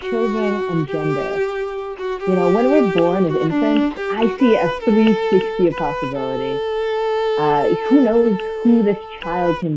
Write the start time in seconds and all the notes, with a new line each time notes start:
0.02 F#4
0.87 G4
1.97 F#4
2.20 G4
3.28 F#4
3.49 D4
3.96 G4
4.18 F#4
4.38 B4
4.80 A4
5.71 B4
6.14 A4
9.20 B4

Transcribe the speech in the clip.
children and gender. You know, when we're born as infants, I see a 360 of possibility. Uh, who knows who this child can